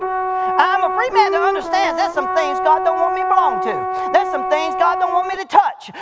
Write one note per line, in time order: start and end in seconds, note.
0.00 1.07 F#4
1.12 1.63 G4
1.63 2.16 E4
2.16 5.37 F#4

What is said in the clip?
I'm a free man that understands there's some things God don't want me to belong to. There's some things God don't want me to touch.